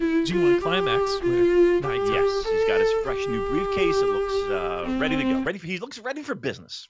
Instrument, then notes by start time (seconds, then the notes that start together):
viola
0.00 E4
0.32 F4
0.60 G4
1.21 F4
1.82 G4
2.44 A4
3.04 G4
4.83 C4